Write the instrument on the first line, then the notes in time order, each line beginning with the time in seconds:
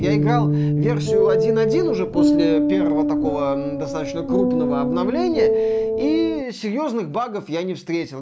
tuba
0.00 D3
1.05 A3
2.14 D4
3.22 C#4
4.28 B3
5.33 A3